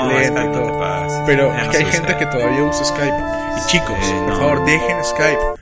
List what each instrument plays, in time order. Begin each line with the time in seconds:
0.00 tuba D3, trombone D4, horn A4, trumpet F#5
2.03 trumpet F5
2.38 tuba D4, trombone F4, horn D5, trumpet A5
3.01 trombone D4
3.18 trombone E4, horn E5
3.60 tuba C#4
3.98 tuba D4, trombone F4, horn A4
4.35 tuba C4
4.78 tuba A#3, horn D5
5.16 tuba A3